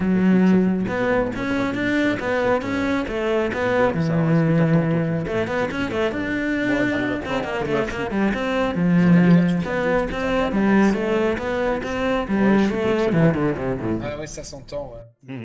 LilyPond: \new Staff \with { instrumentName = "cello" } { \time 4/4 \tempo 4 = 137 fis2 b4 cis'4 | d'4 b4 cis'4 a4 | b4 e2. | a8 b8 cis'8 a8 d'2~ |
d'8 c'8 ais8 a8 ais8 g8 c'4 | f2 b4 c'4 | g4 a4 b4 c'4 | g4 a4 e8 d8 c8 a,8 | }